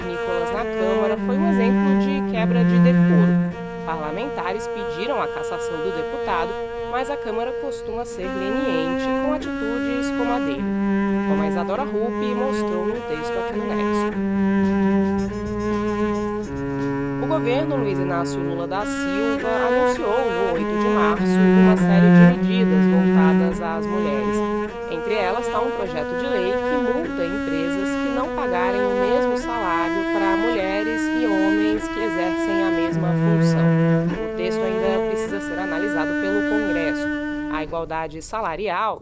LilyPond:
\new Staff \with { instrumentName = "cello" } { \time 4/4 \tempo 4 = 51 ais8 a8 g4 f4 ais4~ | ais2. c'4 | cis'4 g4 gis4 ais8 gis8 | g4 gis4 cis2 |
cis'8 b8 ais8 gis8 fis8 f8 fis4 | gis4 ais4 b4 cis'4 | b4 e'4 dis'4 e'4 | e4 a4 d'2 | }